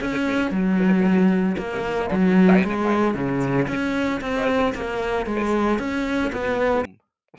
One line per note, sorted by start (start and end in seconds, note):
0.00 0.50 C#4
0.50 1.56 F#3
1.57 2.10 A#3
2.11 2.63 F#3
2.64 3.14 G#3
3.14 3.67 C#3
3.67 4.20 C#4
4.21 4.73 C4
4.74 5.26 A#3
5.26 5.78 G#3
5.79 6.31 C#4
6.32 6.85 B3